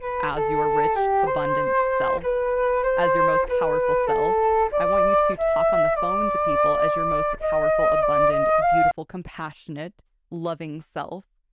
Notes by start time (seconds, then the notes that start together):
0.00 B4
0.35 A4
0.95 G4
1.26 C5
2.22 B4
2.83 C5
3.48 B4
4.07 A4
4.72 D5
5.38 E5
5.95 D5
7.40 D#5
8.01 D5
8.30 D#5
8.61 F5